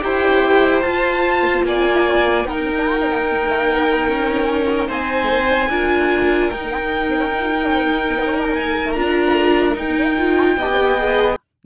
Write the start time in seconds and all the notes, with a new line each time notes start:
0.00 E4 G4 C5 G5
0.81 F4 A5
1.63 A#3 D5 G#5
2.44 D#4 A#4 G5
4.07 C#4
4.87 C4 C5 G#5
5.68 D4 F4 A#4
6.50 D#4 G5
8.54 G#5
8.92 D4 F4 A#5
9.73 D#4 G5
10.17 F4
10.56 B3 G4 D#5
10.98 G#4